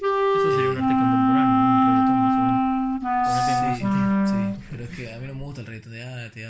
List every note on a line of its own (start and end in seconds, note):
0.00 0.76 G4
0.76 3.01 C4
3.01 3.77 B3
3.79 4.55 G3